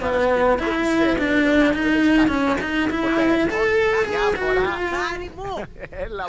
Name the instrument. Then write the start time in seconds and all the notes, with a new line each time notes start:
cello
0.00 B3
0.58 E4
1.18 D4
1.73 D#4
2.28 C#4
2.60 D#4
2.90 E4
3.50 A4
4.05 G#4
4.35 F#4
4.65 F4